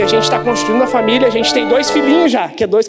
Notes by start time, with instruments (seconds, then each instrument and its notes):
0.00 tuba D3, trombone D4, horn F4, trumpet A4
0.44 tuba D4, trombone F4, horn A4, trumpet D5
0.88 tuba C#4, trombone E4, trumpet E5
1.39 tuba D4, trombone D4, trumpet F#5
1.83 tuba G#3, horn B4, trumpet E5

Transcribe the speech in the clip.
a gente está construindo a família, a gente tem dois filhinhos já, que é dois